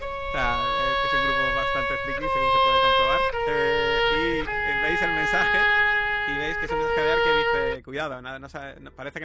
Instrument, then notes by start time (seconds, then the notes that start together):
oboe
0.00 C#5
2.21 C5
3.32 A#4
4.45 G#4
6.68 A#4